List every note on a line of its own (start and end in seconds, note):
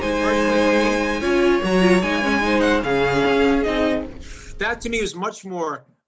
0.00 1.20 G#3
0.00 1.21 D#4
0.00 1.21 C5
0.00 1.62 G#5
1.20 1.60 C#4
1.20 1.61 F4
1.20 2.42 C#5
1.62 2.02 F#3
1.62 1.81 F#4
1.62 2.02 A#5
1.81 2.01 F4
2.02 2.82 G#3
2.02 2.22 D#4
2.02 2.60 G#5
2.22 2.41 C#4
2.41 2.81 D#4
2.41 2.83 C5
2.60 2.80 F#5
2.82 3.23 C#3
2.82 3.62 C#4
2.82 4.04 G#4
2.82 3.63 F5
3.25 3.65 C#4
3.63 4.06 C4
3.63 4.05 D#4
3.63 4.03 D#5